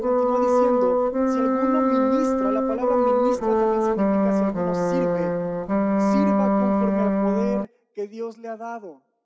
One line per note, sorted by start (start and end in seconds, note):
0.00 1.11 B3
1.11 2.79 C4
2.79 3.36 B3
3.40 3.96 A3
3.96 4.52 G3
4.53 5.66 F3
5.67 7.65 G3